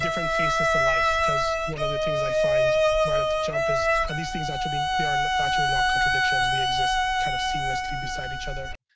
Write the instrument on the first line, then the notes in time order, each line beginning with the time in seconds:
violin
0.00 E5
1.77 D#5
3.52 E5
4.08 F#5